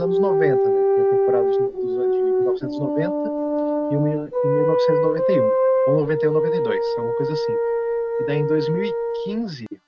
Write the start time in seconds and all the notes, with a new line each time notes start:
0.00 G4
1.73 F#4
2.61 D4
4.31 B4
5.15 C5
6.03 A#4